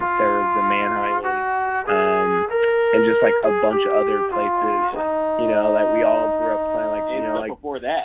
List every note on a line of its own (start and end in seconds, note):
0.00 1.23 F4
1.23 1.85 F#4
1.87 2.49 G#4
2.49 3.42 A#4
3.43 3.71 G#4
3.71 4.31 G4
4.31 4.93 F4
4.96 7.43 D#4